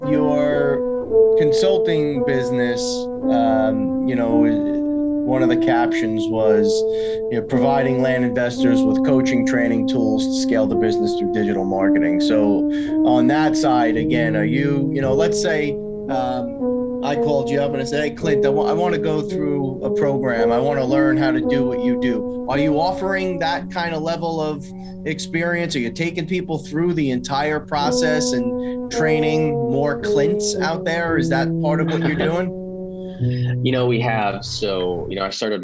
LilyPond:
\new Staff \with { instrumentName = "tuba" } { \time 4/4 \tempo 4 = 56 c'8 b8 a4 b4 c'4 | d'4 e'4 a4 b4 | c'2 f'4 d'4 | dis'4 dis4 gis4 cis'8 b8 |
ais4 gis4 fis8 gis8 ais8 dis'8 | b4 cis'4 fis2~ | fis2 b4 ais4 | gis8 fis8 e4 fis4 b,4 | }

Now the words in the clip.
your consulting business, um, you know one of the captions was you know providing land investors with coaching training tools to scale the business through digital marketing. So on that side again are you you know let's say um, i called you up and i said hey clint I, w- I want to go through a program. I want to learn how to do what you do. Are you offering that kind of level of experience? Are you taking people through the entire process and training more clints out there? Is that part of what you're doing you know, we have so you know, I started